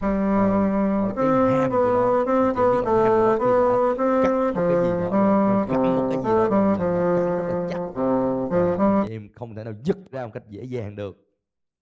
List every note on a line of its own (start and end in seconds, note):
0.01 1.14 G3
1.15 1.69 C4
1.69 2.25 B3
2.25 2.54 C4
2.54 2.82 B3
2.84 3.38 A3
3.38 3.95 B3
3.97 4.53 C4
4.54 5.10 F3
5.10 5.66 G3
5.66 6.23 C3
6.23 6.49 A3
6.49 6.77 G3
6.77 7.90 F3
7.94 8.49 C3
8.49 8.77 F3
8.77 9.05 G3